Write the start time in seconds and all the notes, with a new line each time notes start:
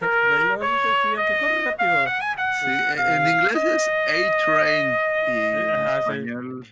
0.01 A#4
0.60 C#5
1.16 D#5
1.78 F5
2.06 F#5
2.20 G#5
2.37 F#5
2.97 F5
3.54 D#5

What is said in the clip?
Veloz, sí, el que corre rápido. Sí, Este- en inglés es A-Train y Eh, en ajá, sí. español